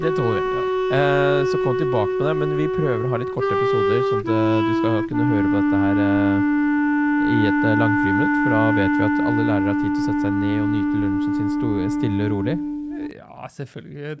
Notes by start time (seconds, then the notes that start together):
0.00 F#4
3.38 G4
4.23 E4
5.08 D4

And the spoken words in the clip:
Det tåler vi. Ja. Uh, så kom tilbake med det, men vi prøver å ha litt korte episoder, sånn at eh, du skal kunne høre på dette her uh, i et langfriminutt. For da vet vi at alle lærere har tid til å sette seg ned og nyte lunsjen sin stille og rolig. Ja, selvfølgelig.